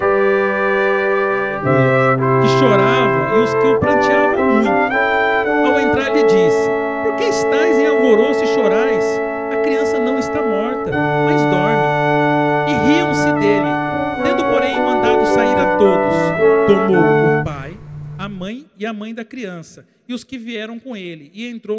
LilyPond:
<<
  \new Staff \with { instrumentName = "trumpet" } { \time 4/4 \tempo 4 = 110 d''2. e''4 | c''2. d''4 | e''8 f''8 g''4 fis''4 e''4~ | e''1~ |
e''1 | fis''1~ | fis''8 e''8 fis''2.~ | fis''4 e''2 fis''4 | }
  \new Staff \with { instrumentName = "horn" } { \time 4/4 b'2. c''4 | g'2 a'4 g'4~ | g'4 a'2.~ | a'1~ |
a'1~ | a'1~ | a'2 cis''4 fis'4 | b'2 a'2 | }
  \new Staff \with { instrumentName = "trombone" } { \time 4/4 g'1 | e'2. d'4 | c'8 d'8 e'4 d'4 cis'4~ | cis'1~ |
cis'1 | d'1~ | d'2 cis'4 d'4~ | d'2 cis'4 a4 | }
  \new Staff \with { instrumentName = "tuba" } { \time 4/4 g2. c4~ | c2 a4 b4 | c'4 cis'4 d'4 a4~ | a1~ |
a1 | d1 | d'4. cis'8 b8 ais8 b8 a8 | g8 fis8 g8 e8 a4 d4 | }
>>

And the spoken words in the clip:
Aleluia. que choravam e os que o pranteavam muito. Ao entrar, lhe disse: Por que estáis em alvoroço e chorais? A criança não está morta, mas dorme. E riam-se dele. Tendo, porém, mandado sair a todos, tomou o pai, a mãe e a mãe da criança, e os que vieram com ele, e entrou